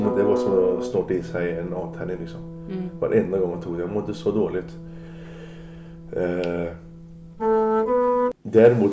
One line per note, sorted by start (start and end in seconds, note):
0.00 0.90 B2
0.90 7.36 E3
7.39 7.85 A3
7.85 8.31 B3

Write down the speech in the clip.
mådde det var som att snorta i sig en A-tändning liksom. mm. Varenda gång jag tog det. Jag mådde så dåligt. Eh, däremot